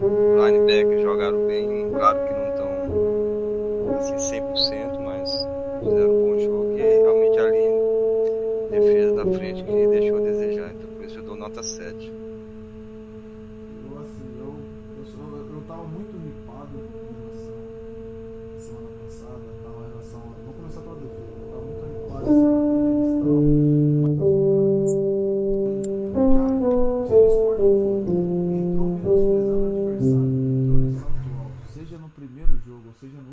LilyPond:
\new Staff \with { instrumentName = "tuba" } { \time 4/4 \tempo 4 = 62 gis2 cis'4 gis4 | cis'2 gis4 a4~ | a4 gis8 fis8 gis4 a4~ | a1~ |
a1~ | a2. d'4 | d4 g2 c'8 b8 | a8 g8 f4 g4 c4 | }